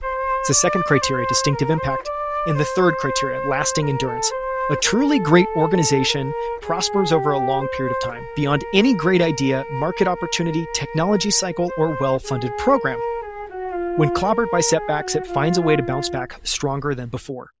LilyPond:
\new Staff \with { instrumentName = "flute" } { \time 4/4 \tempo 4 = 118 c''4 d''4 c''4 ais'8 c''8 | d''4 c''2~ c''8 ais'8 | a'8 c''4 ais'8 a'2 | ais'4 gis'4 g'4 c''4 |
ais'1~ | ais'2. c''4 | gis'4 ais'4 gis'8 fis'8 f'4 | ais'4 gis'8 fis'8 f'2 | }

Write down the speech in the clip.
It's the second criteria, distinctive impact. And the third criteria, lasting endurance. A truly great organization prospers over a long period of time, beyond any great idea, market opportunity, technology cycle, or well funded program. When clobbered by setbacks, it finds a way to bounce back stronger than before.